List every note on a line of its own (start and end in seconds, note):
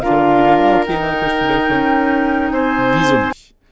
0.00 0.86 D4
0.00 0.85 F4
0.00 2.52 A#4
0.00 0.83 F5
0.86 1.68 D#4
0.86 3.33 D#4
0.86 2.52 G5
1.68 2.51 C#4
2.51 3.33 C4
2.51 3.33 C5
2.51 3.33 G#5